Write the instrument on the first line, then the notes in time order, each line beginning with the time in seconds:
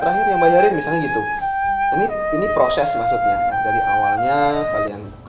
flute
0.00 G5
0.70 G#5
1.40 G5
2.08 D#5
2.81 F5
3.51 G5
4.17 F5
4.53 D#5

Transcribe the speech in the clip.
terakhir yang bayarin misalnya gitu. Ini ini proses maksudnya ya. Dari awalnya kalian